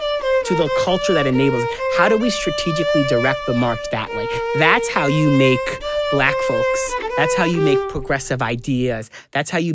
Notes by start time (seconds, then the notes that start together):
0.00 D5
0.21 C5
0.43 A#4
0.65 C5
0.88 D5
1.33 A#4
1.77 C5
2.20 D5
4.06 A#4
4.92 C5
5.80 D5
6.25 C5
6.89 B4
7.02 A4
7.09 B4
7.54 G4